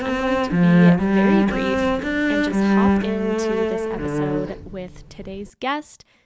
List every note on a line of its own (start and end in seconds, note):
0.00 0.50 C4
0.51 0.98 F3
0.98 1.48 G3
1.51 2.01 C4
2.02 2.51 D4
2.51 3.01 G3
3.01 3.97 A3
3.97 4.47 D3